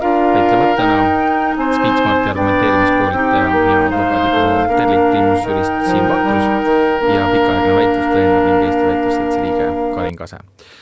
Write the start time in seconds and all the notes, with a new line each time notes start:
0.00 D4 F4 A#4 F5
0.76 D#4 G5
1.56 C4 C5 G#5
2.32 B3 D4 D5 G5
3.11 C4 D#4 G4
3.51 A#3
3.90 G#3 C5 F5
4.31 A3
4.67 A#3 D4 A#4
5.41 D#3 D#4 G5
5.85 F3
6.23 G3
6.63 D#3
7.00 A#3 D4 F5